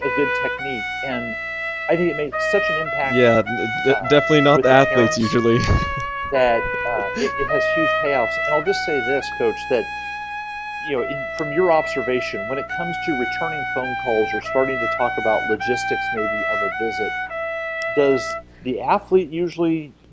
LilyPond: \new Staff \with { instrumentName = "trumpet" } { \time 4/4 \tempo 4 = 104 b'4 fis''4 e''2 | dis''4 e''4 fis''4 e''4 | dis''4 cis''2 b'4~ | b'8 cis''8 dis''4 e''4 fis''4 |
gis''2. e''4~ | e''2 fis''2 | g''4 e''4 fis''4 g''4 | e''4 fis''4 e''2 | }